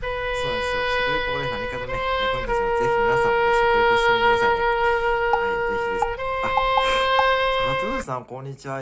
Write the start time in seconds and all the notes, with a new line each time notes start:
0.02 B4
1.87 C5
2.47 A#4
6.17 C5